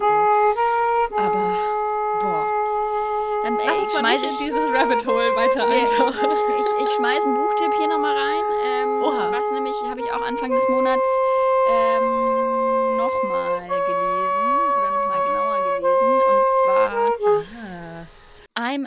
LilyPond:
\new Staff \with { instrumentName = "saxophone" } { \time 4/4 \tempo 4 = 110 gis'4 ais'4 gis'2~ | gis'1~ | gis'16 ais'4 c''4 ais'4 gis'8.~ | gis'1~ |
gis'2~ gis'16 ais'4 c''8.~ | c''1~ | c''4 cis''2.~ | cis''4 c''2 ais'8 gis'8 | }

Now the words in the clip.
So. Aber, boah. Dann ey, Lass uns ich mal nicht in dieses Rabbit Hole weiter Wir- eintauchen. ich, ich schmeiß einen Buchtipp hier nochmal rein. Ähm, Oha. Was nämlich, habe ich auch Anfang des Monats ähm, nochmal gelesen oder nochmal genauer gelesen. Und zwar Ah. I'm